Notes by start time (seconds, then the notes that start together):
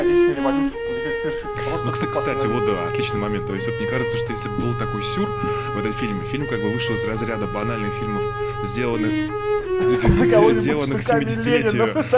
0.00 F4
0.33 C#4
0.73 A#4
1.43 G#4
3.56 A#4
4.28 G#4
6.42 A#4
7.15 G#4
8.93 D#4
9.29 G#4
9.65 F#4
10.01 F4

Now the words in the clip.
Отечественной революции совершиться. Просто ну, кстати, кстати, вот да, отличный момент. То есть вот мне кажется, что если бы был такой сюр в этом фильме, фильм как бы вышел из разряда банальных фильмов, сделанных сделанных к 70-летию